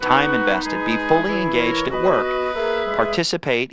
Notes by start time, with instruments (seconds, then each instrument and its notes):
0.00 bassoon B3, clarinet D#4, oboe F#4, flute B4
0.64 bassoon G#3, oboe G#4
1.26 bassoon E3, clarinet E4
1.56 oboe A#4, flute C#5
1.88 bassoon B3, clarinet F#4, oboe B4, flute D#5
2.54 bassoon A#3, clarinet G#4, flute E5
2.85 bassoon G#3